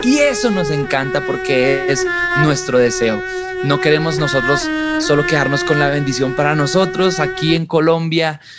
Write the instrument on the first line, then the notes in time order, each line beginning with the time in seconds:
cello
0.00 G#4
0.84 F#4
2.06 F4
2.50 F#4
4.21 F4
4.61 D#4
5.02 F4
5.88 F#4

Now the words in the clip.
Y eso nos encanta porque es nuestro deseo. No queremos nosotros solo quedarnos con la bendición para nosotros aquí en Colombia,